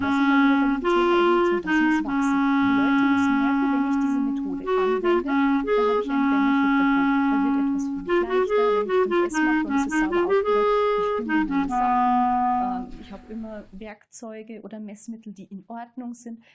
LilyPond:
\new Staff \with { instrumentName = "clarinet" } { \time 4/4 \tempo 4 = 149 cis'2 f'2 | dis'4 cis'2.~ | cis'2.~ cis'8 fis'8~ | fis'8 f'8 cis'4 gis'4 cis'4~ |
cis'1 | f'8 fis'8 gis'4 fis'8 f'8 dis'4 | cis'8 dis'8 f'8 g'8 gis'2 | dis'8 cis'8 b2. | }